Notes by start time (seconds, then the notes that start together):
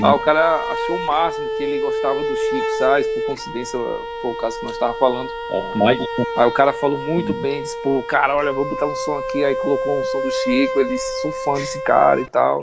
0.00 A#4
1.14 A4
3.37 A#4
8.38 C5